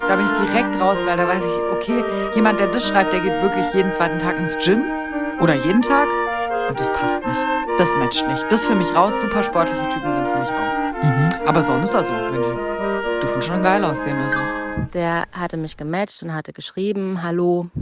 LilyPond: <<
  \new Staff \with { instrumentName = "flute" } { \time 4/4 \tempo 4 = 129 ais'2 c''4 d''4 | dis''4 d''4 dis''4 f''4 | g''1 | gis''8 ais''4 f''4 g''4 a''8~ |
a''8 ais''4 g''8 gis''8 ais''4. | g''8 gis''8 g''8 f''4 g''4 f''8~ | f''2~ f''8 d''8 dis''4 | d''4 dis''4 c''2 | }
  \new Staff \with { instrumentName = "oboe" } { \time 4/4 f'4 g'8 ais'4 a'8 ais'4~ | ais'1~ | ais'2.~ ais'8 c''8~ | c''8 d''4. c''8 ais'4 c''8~ |
c''8 d''4 ais'2 d''8~ | d''8 c''4. ais'4. a'8~ | a'8 ais'4 c''4 ais'4.~ | ais'2 gis'2 | }
  \new Staff \with { instrumentName = "clarinet" } { \time 4/4 d'2 f'2 | g'4 f'4 dis'4. d'8 | dis'1~ | dis'8 f'4 ais'8 gis'8 g'8 f'8 dis'8~ |
dis'8 f'4 dis'4 f'4 ais'8~ | ais'8 dis'4 f'4 dis'8 d'8 c'8~ | c'8 d'4 f'2 g'8 | f'4 dis'2. | }
  \new Staff \with { instrumentName = "bassoon" } { \time 4/4 ais8 a8 g4 f4 ais4 | a8 g8 ais8 gis8 g8 dis8 ais4 | dis2~ dis8 dis'8 d'8 c'8~ | c'8 ais2 dis'8 d'8 c'8~ |
c'8 ais4 dis'4 d'4 c'8 | ais8 c'4 d'4 dis'4 f'8~ | f'8 ais4. a8 ais8 gis8 g8 | ais8 gis8 g8 dis8 gis2 | }
>>